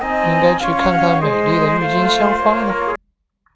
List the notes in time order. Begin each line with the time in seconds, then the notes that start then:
0.00 C4 D#4 D#5 G#5
0.59 C#4 F4 C#5 F5
0.91 F#4
1.19 G#3 G#4 C5 D#5
1.80 A3 F4 F5
2.39 A#3 C#5
2.68 A#4
2.86 G#4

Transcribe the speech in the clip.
应该去看看美丽的郁金香花呢？